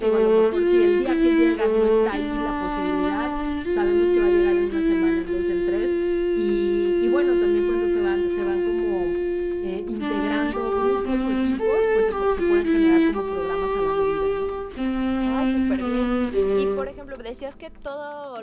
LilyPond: \new Staff \with { instrumentName = "viola" } { \time 4/4 \tempo 4 = 114 a4 f'4 e'4 a4 | d'2. f'4~ | f'4 e'4 f'2~ | f'1~ |
f'2. d'4 | g'4 c'4 a'4 g'8 f'8 | e'4 g'2. | c'2 b4 g4 | }